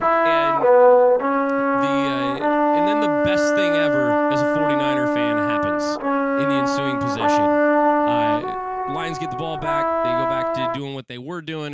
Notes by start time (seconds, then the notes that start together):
0.00 E4
0.60 B3
1.20 C#4
2.39 D4
6.00 C#4
7.22 D4
8.41 F#4
9.61 E4